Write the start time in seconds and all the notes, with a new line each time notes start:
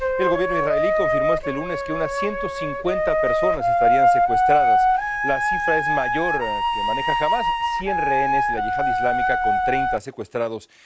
0.00 C5
0.33 C#5
0.68 D#5
1.42 C#5
2.84 D#5
3.58 F5
4.26 F#5
4.97 G#5
6.39 A#5
7.85 G#5
8.55 F#5